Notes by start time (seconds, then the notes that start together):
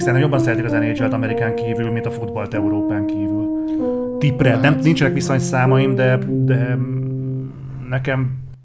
0.00 F4
0.34 E4
0.68 D4
0.97 C4
1.27 A#3
2.54 D#4
3.79 B3
4.38 C4
5.01 F3
5.64 G3
6.25 C3